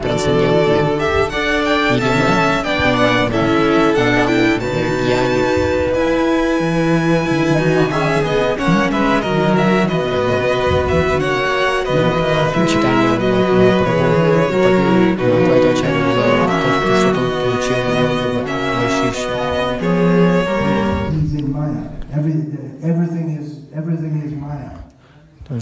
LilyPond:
<<
  \new Staff \with { instrumentName = "violin" } { \time 4/4 \tempo 4 = 91 d''4. e''8 fis''8 g''8 a''4 | g''8 fis''8 e''4 fis''8 g''8 a''4~ | a''4 gis''2.~ | gis''4 fis''8 e''8 dis''8 e''8 dis''4~ |
dis''8 e''8 fis''4 dis''4 e''4 | dis''4 cis''2 b'4 | cis''4 e''4 dis''2 | e''4 dis''4 cis''2 | }
  \new Staff \with { instrumentName = "violin" } { \time 4/4 a'2 d''4 e''4 | d''4 a'2 b'4~ | b'1 | e''8 dis''8 cis''8 b'8 ais'4 b'4~ |
b'4 cis''4 b'4. ais'16 b'16~ | b'2 ais'4 fis'4~ | fis'1~ | fis'2 gis'4 ais'4 | }
  \new Staff \with { instrumentName = "viola" } { \time 4/4 fis'4. g'8 a'2 | d'4 e'4 d'8 e'8 fis'4~ | fis'4 e'2~ e'8 fis'8 | gis'4 cis'4 fis'2~ |
fis'2. e'4 | fis'4 gis'4 fis'8 e'8 dis'4 | cis'8 b8 cis'8 ais8 b2 | cis'4 b2 ais4 | }
  \new Staff \with { instrumentName = "cello" } { \time 4/4 d2 d'4 cis'4 | b4 cis'4 d'4 dis'4~ | dis'4 e'4 e4 e'8 dis'8 | cis'8 b8 ais8 gis8 fis4 b4~ |
b4 ais4 b8 ais8 gis4 | fis4 e4 fis4 b,4 | ais8 gis8 ais8 fis8 b2 | ais4 b4 f4 g4 | }
>>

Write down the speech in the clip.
трансцендентные. Или мы принимаем э, э, Раму как э, гьяни, Э, ну, э, читание Ма- Махапрабху побил э, Адвайту Ачарью за то, что, тот учил йога Ва- Потому